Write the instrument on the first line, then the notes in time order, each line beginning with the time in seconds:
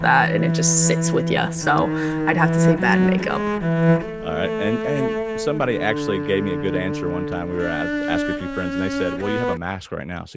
cello
0.00 E3
1.61 D#3
2.37 E3
2.78 F#3
3.22 G#3
3.61 E3
4.01 A3
5.62 D3
7.60 D4
8.39 C#4
9.20 B3